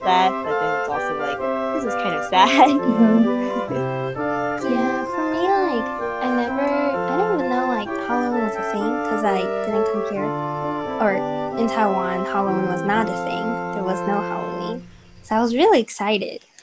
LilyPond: <<
  \new Staff \with { instrumentName = "clarinet" } { \time 4/4 \tempo 4 = 130 e''4 f''4 g''8 f''8 e''4 | f''4 e''4 d''2 | c''4 f''4 g''4 a''4~ | a''4 g''4. f''4. |
a''4 g''4 a''8 g''8 f''4 | e''2 d''2~ | d''4 e''2 g''4 | f''2 c''2 | }
  \new Staff \with { instrumentName = "saxophone" } { \time 4/4 c''2 d''4 c''4 | d''4 c''2 b'4 | g'4 d''4 c''2 | d''2 c''2~ |
c''4 cis''8 d''8 e''4 d''4~ | d''4 cis''4 a'2 | g'1 | a'1 | }
  \new Staff \with { instrumentName = "trombone" } { \time 4/4 g'4 a'4 g'2~ | g'2 a'4 g'8 f'8 | e'4 a'4 g'4 f'4~ | f'2 e'4 a'4 |
f'4 g'4 a'2 | ais'4 a'8 g'8 f'4. e'8 | d'4 c'2.~ | c'2 f'2 | }
  \new Staff \with { instrumentName = "tuba" } { \time 4/4 c'4 a4 b4 c'4 | b4 c'4 f4 g4 | c4 d'4 e'4 f'8 e'8 | d'8 c'8 ais4 c'4 f4 |
f'4 e'8 d'8 cis'4 d'4 | g4 a4 d4 d'8 c'8 | b4 c'2 e4 | f1 | }
>>